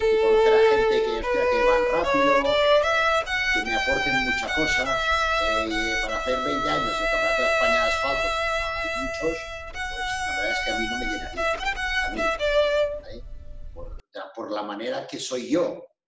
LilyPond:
\new Staff \with { instrumentName = "violin" } { \time 4/4 \tempo 4 = 148 a'2. b'4~ | b'4 cis''4 d''4 e''4 | fis''4 g''2 fis''4 | e''2 fis''4 e''4~ |
e''1~ | e''1 | fis''1 | e''8 fis''16 g''16 fis''4 e''8 d''4. | }